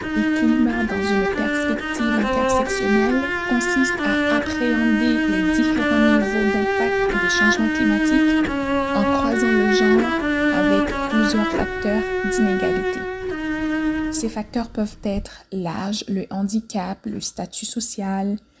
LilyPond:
\new Staff \with { instrumentName = "cello" } { \time 4/4 \tempo 4 = 135 dis'4. f'8 g'4 d'4 | dis'8 d'8 c'4 g'4 f'4~ | f'4 d'4 dis'2~ | dis'4 d'4 g'2 |
f'4 dis'2 cis'4~ | cis'4 fis'4. e'8 d'4~ | d'8 cis'8 d'8 e'8 fis'2~ | fis'2 dis'2 | }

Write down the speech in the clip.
et climat dans une perspective intersectionnelle consiste à appréhender les différents niveaux d'impact des changements climatiques en croisant le genre avec plusieurs facteurs d'inégalité. Ces facteurs peuvent être l'âge, le handicap, le statut social,